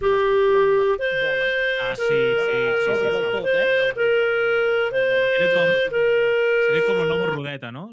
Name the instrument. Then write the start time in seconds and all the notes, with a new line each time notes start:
clarinet
0.01 G4
0.99 C5
1.97 A#4
3.43 C5
3.96 A#4
4.91 C5
5.90 A#4